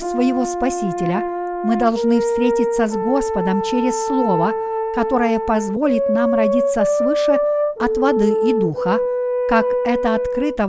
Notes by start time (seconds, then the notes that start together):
0.00 F4
1.94 A#4
2.90 A4
5.82 C#5
6.77 D5
7.76 A4
8.74 B4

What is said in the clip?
своего Спасителя, мы должны встретиться с Господом через Слово– которое позволит нам родиться свыше от воды и духа, как это открыто